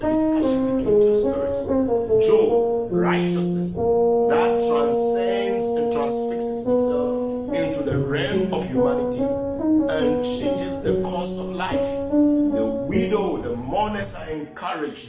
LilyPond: \new Staff \with { instrumentName = "tuba" } { \time 4/4 \tempo 4 = 144 dis'4 c'4 gis4 cis'4 | c'8 ais8 a4 ais4 f4~ | f4 ais2.~ | ais1 |
b2 cis'4 cis4 | fis4 b4 cis'4 dis'8 cis'8 | b4 cis'4 fis2 | cis'4 d'4 cis'4 fis4 | }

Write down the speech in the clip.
a discussion between two spirits. Job, righteousness, that transcends and transfixes itself into the realm of humanity and changes the course of life. The widow, the mourners are encouraged,